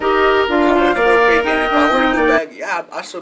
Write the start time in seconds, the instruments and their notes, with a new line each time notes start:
0.00 bassoon D#4, clarinet G4, oboe A#4, flute D#5
0.48 bassoon D4, clarinet F4, flute F5
0.76 oboe C5
0.94 bassoon A#3, clarinet A#4, oboe D5
1.44 bassoon D#4, oboe D#5, flute G5
1.71 bassoon D4
1.90 bassoon C4, clarinet D#4
2.16 bassoon A#3, oboe D5